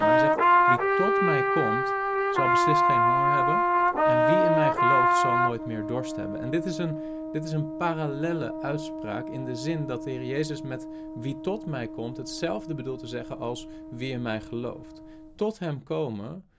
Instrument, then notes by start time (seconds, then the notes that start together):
trombone
0.00 D#4
0.39 F4
0.79 G4
2.36 F4
3.96 D#4
4.76 F4
5.51 D#4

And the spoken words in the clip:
Maar hij zegt, wie tot mij komt, zal beslist geen honger hebben. En wie in mij gelooft, zal nooit meer dorst hebben. En dit is een, dit is een parallelle uitspraak in de zin dat de Heer Jezus met wie tot mij komt hetzelfde bedoelt te zeggen als wie in mij gelooft. Tot hem komen,